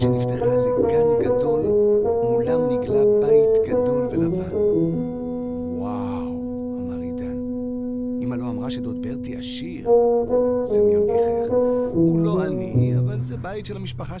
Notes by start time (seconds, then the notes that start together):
0.00 B2
0.40 B3
0.81 A#3
1.24 B3
1.45 A#3
1.62 G#3
2.04 A#3
2.45 B3
2.88 G#3
3.26 A3
3.70 B3
4.13 E3
4.29 F#3
4.53 G#3
4.72 E3
4.92 B3
9.85 A#3
10.29 B3
10.68 G#3
11.08 A#3
11.49 B3
11.93 E3
12.31 F#3
12.73 B2